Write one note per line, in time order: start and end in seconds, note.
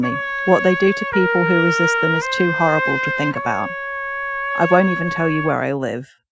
0.02 1.12 C#5
1.12 2.21 A#4
2.21 3.32 C5
3.33 5.56 C#5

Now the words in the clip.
me. What they do to people who resist them is too horrible to think about. I won't even tell you where I live.